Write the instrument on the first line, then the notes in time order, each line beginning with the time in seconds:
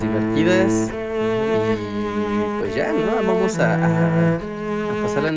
cello
0.00 A2
0.91 A3
1.76 G#3
2.66 A3
3.53 E3
4.40 G#3